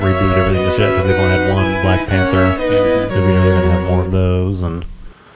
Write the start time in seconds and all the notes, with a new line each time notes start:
0.00 A#3 F#4 C#5 E5
0.52 B3 B4 D#5
0.78 C#4 E5
1.04 D#4 F#5
1.56 E4 G#5
1.83 D#4
2.06 A#3 C#4 C#5 F#5
2.33 E5
2.56 B3 D#4 B4 D#5
2.82 E4
3.09 F#3 F#4 A#4 C#5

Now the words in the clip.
reboot everything just yet because they've only had one Black Panther Mm-hmm. movie. You know they're going to have more of those, and